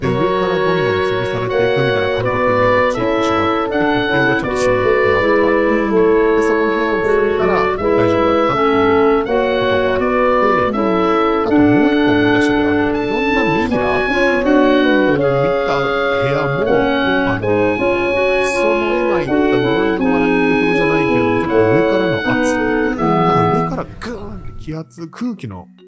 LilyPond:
<<
  \new Staff \with { instrumentName = "oboe" } { \time 4/4 \tempo 4 = 81 cis''2 fis''4 d''4 | e''4 fis''4 d''2 | cis''2 d''8 e''4.~ | e''8 fis''4 d''4 e''4 fis''8~ |
fis''4. a''4 gis''4 fis''8~ | fis''8 f''2 fis''4 gis''8~ | gis''2 fis''4 gis''4~ | gis''4 fis''2 e''4 | }
  \new Staff \with { instrumentName = "horn" } { \time 4/4 ais'2 cis''4 b'4 | a'2 b'2 | a'2~ a'8 b'4 a'8~ | a'8 cis''4 b'4 a'4.~ |
a'2~ a'8 d''8 cis''4 | b'8 cis''2. c''8 | cis''4. b'8 a'4 gis'4~ | gis'4 cis''4 b'8 a'8 gis'4 | }
  \new Staff \with { instrumentName = "clarinet" } { \time 4/4 fis'1 | e'4 d'8 e'8 fis'4 e'4~ | e'4. fis'4 e'4 cis'8~ | cis'8 fis'2 e'4 d'8~ |
d'2 e'8 fis'8 f'8 fis'8~ | fis'8 gis'2 cis'4 dis'8 | f'8 fis'8 f'4 fis'8 e'8 dis'4 | e'2 dis'4 b4 | }
  \new Staff \with { instrumentName = "tuba" } { \time 4/4 fis2 ais4 b4 | cis'4 d'8 cis'8 b8 a8 gis4 | a4. gis8 fis8 gis4 a8~ | a8 ais4 b4 cis'4 d'8~ |
d'2 cis'8 b8 cis'8 d'8~ | d'8 cis'2 ais8 fis8 gis8 | cis'2 d'8 cis'8 c'4 | cis'8 b8 a4 b4 e4 | }
>>